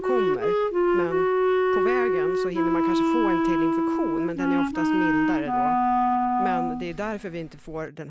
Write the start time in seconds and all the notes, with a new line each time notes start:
0.00 F#4
0.38 G#4
0.71 F4
1.07 F#4
2.51 E4
4.34 C#4
4.71 D#4
5.43 B3